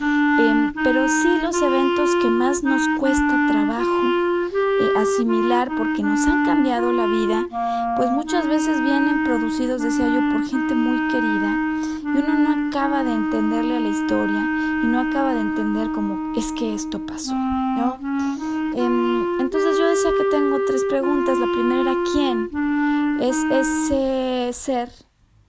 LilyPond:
\new Staff \with { instrumentName = "clarinet" } { \time 4/4 \tempo 4 = 80 d'4 dis'4 f'4. dis'8 | d'4 f'4 g'4 f'8 dis'8 | d'4 f'4 ais4 dis'4~ | dis'4 d'4 dis'2 |
d'4 dis'2.~ | dis'2. c'4 | cis'8 dis'8 f'4 g'2 | f'2 d'4 dis'4 | }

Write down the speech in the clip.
Em, pero sí los eventos que más nos cuesta trabajo eh, asimilar porque nos han cambiado la vida, pues muchas veces vienen producidos, decía yo, por gente muy querida y uno no acaba de entenderle a la historia y no acaba de entender cómo es que esto pasó, ¿no? Em, entonces yo decía que tengo tres preguntas. La primera era ¿quién es ese ser?